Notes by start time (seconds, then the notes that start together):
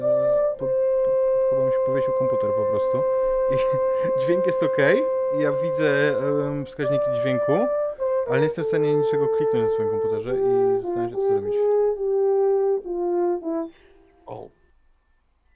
0.00 D5
0.59 C5
6.81 D5
7.98 C5
8.26 A#4
8.58 A4
10.26 G4
10.83 F4
11.13 G4
11.41 G#4
11.96 G4
12.84 F4
13.41 E4